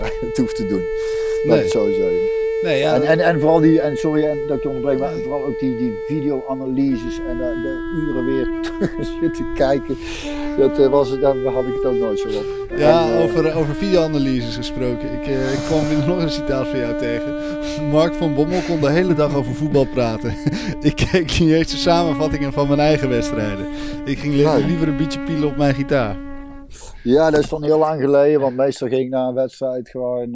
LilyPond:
\new Staff \with { instrumentName = "viola" } { \time 4/4 \tempo 4 = 72 a'1~ | a'1~ | a'16 e'2.~ e'8.~ | e'16 d'4 g'2 f'8.~ |
f'16 dis'4 d'2~ d'8.~ | d'1~ | d'2 cis'4 d'4~ | d'4 cis'2. | }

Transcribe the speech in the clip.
het hoef te doen. Dat Nee. ik zo zeggen. Nee, ja. En, en, en vooral die, en sorry en dat ik je onderbreek, maar vooral ook die, die video-analyses en de, de uren weer zitten kijken. Dat eh, was het, daar had ik het ook nooit zo op. Ja, En, eh, over, over videoanalyses gesproken. Ik, eh, ik kwam weer nog een citaat van jou tegen. Mark van Bommel kon de hele dag over voetbal praten. ik keek niet eens de samenvattingen van mijn eigen wedstrijden. Ik ging li- liever een beetje pielen op mijn gitaar. Ja, dat is dan heel lang geleden, want meestal ging ik na een wedstrijd gewoon